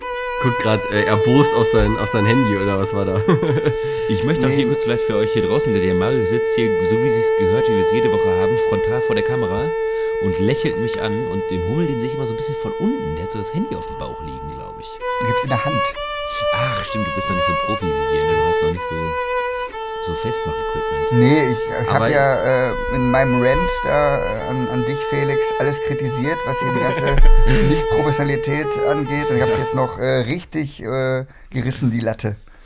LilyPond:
\new Staff \with { instrumentName = "violin" } { \time 4/4 \tempo 4 = 64 b'4 a'4 b'4 a'4~ | a'1~ | a'1~ | a'1 |
b'8 cis''8 d''4 cis''4 a'4 | b'4 a'2. | b'2 a'2 | b'4 a'4. gis'8 a'4 | }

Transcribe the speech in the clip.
guckt gerade äh, erbost auf sein, auf sein Handy oder was war da? Ich möchte auch Nee. hier kurz vielleicht für euch hier draußen, der Mario sitzt hier, so wie sie es gehört, wie wir es jede Woche haben, frontal vor der Kamera und lächelt mich an und dem Hummel, den sehe ich immer so ein bisschen von unten. Der hat so das Handy auf dem Bauch liegen, glaube ich. Ich hab's in der Hand. Ach, stimmt, du bist noch nicht so ein Profi wie wir, ne? Du hast noch nicht so, so Festmach-Equipment. Nee, ich, ich habe ja äh, in meinem Rant da äh, an, an dich, Felix, alles kritisiert, was hier die ganze Nicht-Professionalität angeht. Und ich habe jetzt noch äh, richtig äh, gerissen, die Latte.